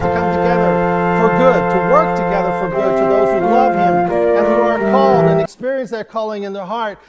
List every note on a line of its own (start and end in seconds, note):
0.00 2.72 F3
0.00 2.72 A4
0.00 4.08 C5
0.00 2.69 F5
2.72 3.41 C4
2.72 3.39 G4
2.72 3.40 E5
3.39 3.74 A3
3.39 4.75 F4
3.39 4.08 F5
3.74 4.08 F3
4.08 4.41 A#3
4.08 5.44 A#4
4.08 4.77 D5
4.41 4.75 A3
4.77 5.11 G3
4.77 5.45 G4
4.77 5.46 E5
5.12 5.46 E3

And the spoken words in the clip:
to come together for good, to work together for good to those who love Him and who are called and experience that calling in their heart.